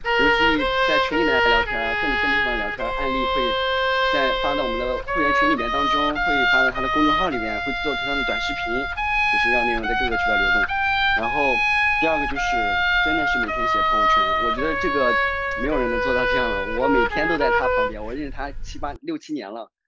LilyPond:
\new Staff \with { instrumentName = "oboe" } { \time 4/4 \tempo 4 = 107 ais'4 c''4 ais'4 gis'4~ | gis'4 c''2.~ | c''4 cis''4 dis''4 f''4 | dis''4 f''2. |
gis''4. fis''8 f''4 g''4 | gis''2 f''2 | dis''2 cis''2 | b'2 ais'8 gis'8 ais'8 b'8 | }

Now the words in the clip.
刘思义在群里面来聊天，各种各地方聊天，案例会在发到我们的会员群里面当中，会发到他的公众号里面，会做成他的短视频，就是让内容在各个渠道流动。然后。第二个就是真的是每天写朋友圈，我觉得这个没有人能做到这样了。我每天都在他旁边，我认识他七八六七年了，